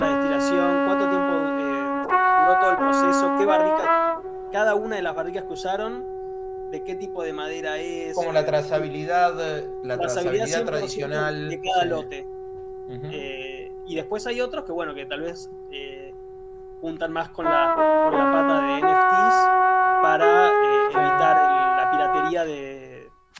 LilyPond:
\new Staff \with { instrumentName = "trombone" } { \time 4/4 \tempo 4 = 86 cis'2. fis'4 | cis'4 dis'8 e'8 fis'2~ | fis'1~ | fis'1~ |
fis'1~ | fis'1~ | fis'4 e'8 dis'8 cis'4 fis'4~ | fis'4 gis'4 fis'2 | }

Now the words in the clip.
la destilación? ¿Cuánto tiempo eh, duró todo el proceso? ¿Qué barrica? Cada una de las barricas que usaron, ¿de qué tipo de madera es? Como la trazabilidad, la trazabilidad, tradicional. De cada lote. Eh, y después hay otros que, bueno, que tal vez eh, juntan más con la, con la pata de NFTs para eh, evitar la piratería de,